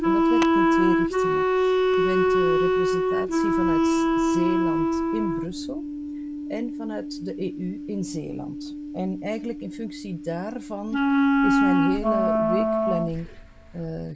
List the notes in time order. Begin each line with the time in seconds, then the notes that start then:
0.00 E4
1.09 F#4
3.28 E4
5.45 D4
10.90 C#4
12.00 A3